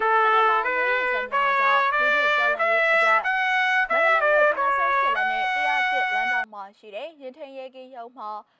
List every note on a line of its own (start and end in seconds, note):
0.00 0.64 A4
0.64 1.28 B4
1.31 1.91 C#5
1.91 2.56 D5
2.58 3.23 E5
3.23 3.88 F#5
3.89 4.21 E5
4.21 4.53 D5
4.56 5.15 C#5
5.15 6.44 F#5